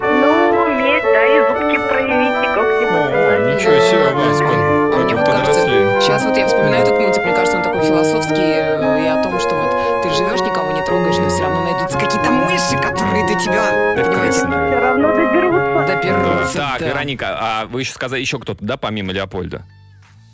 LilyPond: <<
  \new Staff \with { instrumentName = "trumpet" } { \time 4/4 \tempo 4 = 116 d''4 e''2 fis''4 | g''4 fis''4 f''8 e''4. | d''2 g''2~ | g''4 f''2 g''4~ |
g''4 gis''2. | ais''2. gis''4~ | gis''4 ais''4 gis''4 fis''4 | f''4 dis''4 f''2 | }
  \new Staff \with { instrumentName = "horn" } { \time 4/4 a'4. b'8 cis''4 d''4~ | d''2. cis''4 | a'2 d''8 c''8 b'4 | c''2 ais'2 |
dis''2 cis''2~ | cis''1~ | cis''2 c''4 ais'4 | gis'1 | }
  \new Staff \with { instrumentName = "trombone" } { \time 4/4 fis'4 e'4 a'2 | d'8 e'8 fis'8 d'8 b'4 a'4 | f'4. e'8 d'4 g'8 f'8 | dis'2 d'4 dis'4 |
ais'4 dis'4 f'2 | fis'4 gis'4 fis'4 f'4~ | f'4 fis'4 dis'4 cis'4~ | cis'4 c'4 cis'4 c'4 | }
  \new Staff \with { instrumentName = "tuba" } { \time 4/4 d'4 cis'4 a4 d'8 cis'8 | b4 a4 gis4 a4 | d4 d'8 c'8 b8 a8 g4 | c'8 ais8 gis4 ais4 dis4 |
dis'8 cis'8 c'4 ais8 b8 ais8 gis8 | fis4 f4 fis4 cis8 dis8 | f8 cis8 fis8 f8 fis8 gis8 ais8 c'8 | cis'4 gis4 cis2 | }
>>